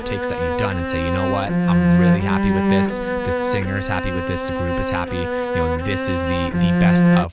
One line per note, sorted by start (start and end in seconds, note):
0.00 0.71 B3
0.71 1.44 C4
1.48 2.19 F3
2.19 2.89 G3
2.89 3.61 B3
3.64 5.07 C4
5.07 5.79 B3
5.79 6.51 C4
6.53 7.24 F3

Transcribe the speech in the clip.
takes that you've done and say, you know what, I'm really happy with this. The singer is happy with this. The group is happy. You know, this is the the best of